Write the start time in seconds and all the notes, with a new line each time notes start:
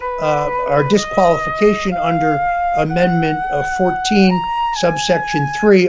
0.00 B4
0.94 D#5
1.90 F5
2.87 F#5
4.29 A#5
4.75 G#5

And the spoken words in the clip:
uh, our disqualification under Amendment uh, 14, subsection 3